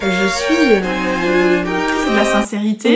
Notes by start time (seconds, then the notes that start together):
0.00 A#3 A#4 C#5 F5
0.40 G5
0.82 C4 D#4 C5 G#5
1.21 D4 F4
1.63 D#4 G4 A#4 G5
2.05 C4 D#5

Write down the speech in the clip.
je suis. euh, C'est de la sincérité.